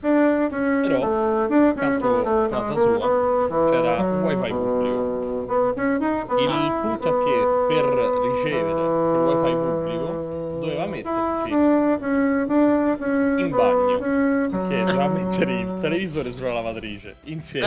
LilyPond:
\new Staff \with { instrumentName = "bassoon" } { \time 4/4 \tempo 4 = 120 d'4 cis'4 a4 d'8 cis'8 | b8 a8 gis8 ais8 b4 e4 | fis4 b,2 b8 cis'8 | dis'8 b8 e'4 b2~ |
b4 e2.~ | e2 e'4 d'4 | cis'4 d'4 cis'4 b4 | cis'4 fis2. | }